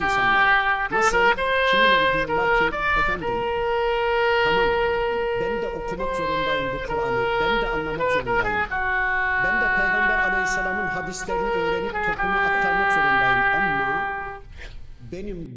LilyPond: \new Staff \with { instrumentName = "oboe" } { \time 4/4 \tempo 4 = 133 g'2 a'8 ais'8 c''4~ | c''4 ais'4 d''4 ais'4~ | ais'1~ | ais'4~ ais'16 c''2 ais'8.~ |
ais'4.~ ais'16 b'8 ais'8 gis'8 fis'8.~ | fis'1~ | fis'4 ais'4. gis'8 g'4~ | g'1 | }